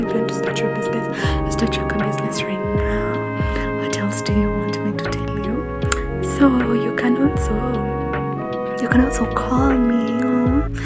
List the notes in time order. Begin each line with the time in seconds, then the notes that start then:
0.00 G3 A#3 A#4 D#5
1.17 D#3 D#4 G4 C#5
2.31 G#3 G#4 C5
4.91 C#4 C#5
5.50 B3
6.07 A#3 F#4
6.64 G#3 G#4
7.21 F#3 F#4 A#4
8.36 B3 B4 D#5
8.97 A#3
9.53 G#3 G#4 E5